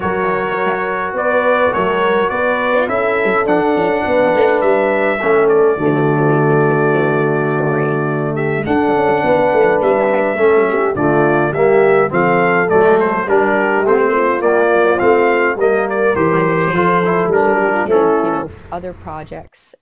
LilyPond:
<<
  \new Staff \with { instrumentName = "trumpet" } { \time 4/4 \tempo 4 = 104 cis''2 d''4 cis''4 | d''4 e''4 fis''2 | e''4. d''2~ d''8~ | d''2~ d''8 e''8 fis''4~ |
fis''4 e''2 d''4 | e''4 f''4 d''8 c''8 ais'4 | c''4 d''4 f''4 dis''8 d''8 | c''2 ais'4 a'4 | }
  \new Staff \with { instrumentName = "horn" } { \time 4/4 ais'2 b'4 ais'4 | b'4 a'2 b'4~ | b'4 a'4 fis'2~ | fis'2~ fis'8 g'8 a'4 |
b'2 a'8 g'8 f'4 | g'4 a'2 g'4~ | g'8 f'2~ f'8 ais'4~ | ais'4 a'4. g'16 f'16 e'4 | }
  \new Staff \with { instrumentName = "trombone" } { \time 4/4 fis'1~ | fis'4 e'4 d'2~ | d'4 cis'4 a2~ | a2. d'4~ |
d'2 cis'4 a4 | ais4 c'4 a4 d'4 | c'4 ais4 c'4 ais4 | g'4 f'8 e'8 d'4 cis'4 | }
  \new Staff \with { instrumentName = "tuba" } { \time 4/4 fis2 b4 fis4 | b4 cis'4 d'8 cis'8 b8 a8 | g4 a4 d2~ | d2. d'8 cis'8 |
b8 a8 g4 a4 d4 | g4 f4 fis4 g4 | a4 ais4 a4 g4 | e4 f4 g4 a4 | }
>>